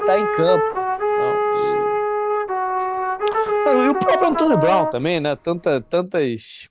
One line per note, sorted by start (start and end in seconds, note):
0.00 0.46 G#4
0.46 0.71 A4
0.74 0.99 F#4
0.99 2.48 G#4
2.48 3.20 F#4
3.20 3.32 G#4
3.34 3.46 A4
3.46 3.93 G#4
3.93 4.31 F#4
4.33 4.45 E4
4.45 4.95 D#4